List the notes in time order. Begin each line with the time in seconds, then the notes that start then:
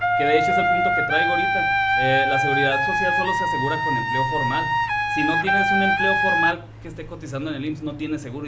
0.00 F5
1.09 G5
2.70 G#5
3.24 A#5
4.88 G#5
5.45 G5
5.97 G#5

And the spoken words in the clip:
que de hecho es el punto que traigo ahorita. Eh, la seguridad social solo se asegura con empleo formal. Si no tienes un empleo formal que esté cotizando en el IMSS, no tienes seguro